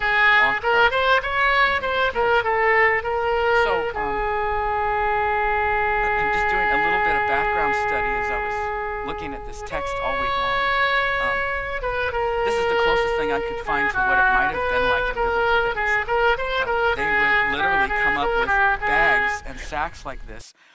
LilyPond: \new Staff \with { instrumentName = "oboe" } { \time 4/4 \tempo 4 = 99 gis'4 ais'8 c''8 cis''4 c''8 ais'8 | a'4 ais'4. gis'4.~ | gis'1~ | gis'1 |
cis''2.~ cis''8 b'8 | ais'2~ ais'8 gis'8 fis'4 | b'4 ais'4 gis'8 ais'8 c''8 ais'8 | gis'4 g'8 gis'8 ais'8 g'8 gis'4 | }